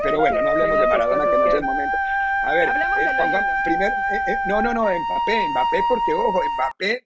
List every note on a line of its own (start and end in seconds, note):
0.00 0.16 D#5
0.18 0.32 F5
0.32 0.95 D#5
0.95 1.59 D5
1.61 4.80 G5
4.81 6.71 A#5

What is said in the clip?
Pero bueno, no hablemos de Maradona, que no es el momento. A ver, hablemos eh, de primer, eh, no, no, no, Mbappé, Mbappé, porque ojo, Mbappé